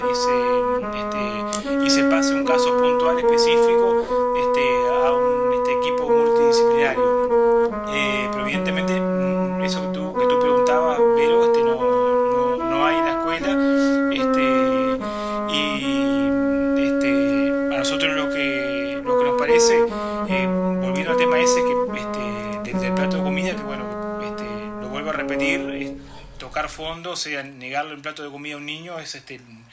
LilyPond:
\new Staff \with { instrumentName = "bassoon" } { \time 4/4 \tempo 4 = 74 b4 gis4 cis'4 b4 | ais4 b2~ b8 ais8~ | ais8 b8 ais8 gis4 fis4.~ | fis8 b4 ais4 b4 e'8~ |
e'8 cis'4 c'4 gis4 cis'8~ | cis'2.~ cis'8 b8 | ais8 gis8 fis4 b4 gis4 | fis4 gis2 cis4 | }